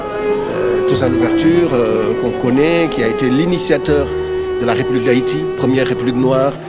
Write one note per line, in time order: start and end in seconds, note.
0.00 0.50 G#4
0.52 1.01 F#4
1.01 1.51 E4
1.52 2.53 F#4
2.55 3.51 G#4
3.51 6.53 F#4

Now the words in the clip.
Euh, Toussaint l'Ouverture, euh, qu'on connaît, qui a été l'initiateur de la République d'Haïti, première République noire.